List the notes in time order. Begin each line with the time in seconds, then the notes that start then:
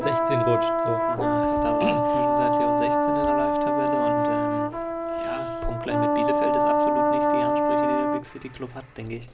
0.00 E4
1.20 D4
4.71 E4
5.88 D4